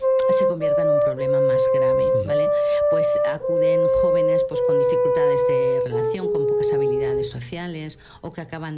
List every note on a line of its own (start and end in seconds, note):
0.00 0.56 C5
0.59 1.15 D5
1.17 2.27 C5
2.27 3.39 D5
3.40 4.51 C5
4.51 5.90 B4
5.90 6.18 A4
6.19 7.32 G#4